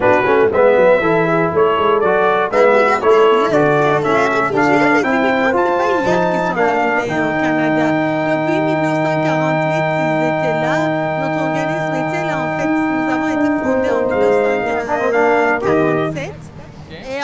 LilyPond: <<
  \new Staff \with { instrumentName = "trumpet" } { \time 4/4 \tempo 4 = 119 b'4 e''2 cis''4 | d''4 e''4 cis''4 d''4 | e''4 f''4 g''4 a''4~ | a''4 f''4 g''2~ |
g''1~ | g''1~ | g''1 | f''4. dis''8 f''4 dis''4 | }
  \new Staff \with { instrumentName = "horn" } { \time 4/4 fis'4 b'4 a'8 gis'8 a'4~ | a'4 b'4 a'2~ | a'2 c''2~ | c''4 ais'2.~ |
ais'1~ | ais'1~ | ais'2. c''4~ | c''4 ais'2. | }
  \new Staff \with { instrumentName = "trombone" } { \time 4/4 d'8 cis'8 b4 e'2 | fis'4 b4 e'4 fis'4 | cis'4 d'4 e'4 f'4 | dis'4 d'4 dis'2~ |
dis'1~ | dis'1~ | dis'1~ | dis'4. d'16 c'16 d'4 g'4 | }
  \new Staff \with { instrumentName = "tuba" } { \time 4/4 b8 a8 gis8 fis8 e4 a8 gis8 | fis4 gis4 a4 d4 | a4 d'4 c'4 f'4 | f4 ais4 dis2~ |
dis1~ | dis1~ | dis4 dis'4. d'8 c'8 ais8 | gis4 ais2 dis4 | }
>>